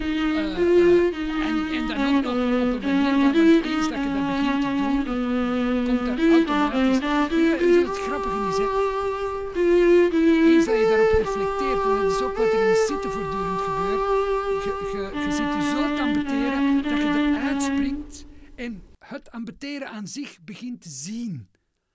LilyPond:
\new Staff \with { instrumentName = "viola" } { \time 4/4 \tempo 4 = 107 dis'4 f'4 dis'4. cis'8 | b4 cis'4 e'8 dis'8 cis'4~ | cis'4 b2 e'8 d'8 | c'8 d'8 e'8 f'8 g'2~ |
g'4 f'4 e'4 a'4 | g'2 a'4 g'4~ | g'2. d'4~ | d'4 cis'4 d'4 cis'4 | }